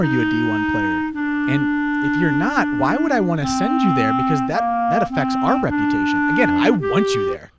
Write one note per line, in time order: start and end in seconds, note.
0.01 1.12 D#4
1.12 3.39 D4
3.40 4.51 C4
4.51 5.08 A#3
5.09 5.66 C4
5.67 6.79 D4
6.79 7.36 G4